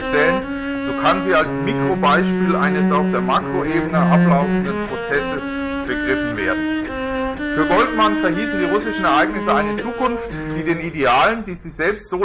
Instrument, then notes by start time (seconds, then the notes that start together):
cello
0.00 C4
0.42 C#4
1.44 C#3
1.92 F#3
3.40 C#3
3.65 D#3
3.90 F3
4.40 F#3
4.66 G#3
4.89 A#3
5.16 C4
5.38 C#4
5.87 D4
6.35 D#4
6.87 C4
7.37 D4
7.85 D#4
8.32 D4
8.83 D#4
9.28 G#3
9.80 A#3
10.31 D#3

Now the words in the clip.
stellen, so kann sie als Mikrobeispiel eines auf der Makroebene ablaufenden Prozesses begriffen werden. Für Goldmann verhießen die russischen Ereignisse eine Zukunft, die den Idealen, die sie selbst so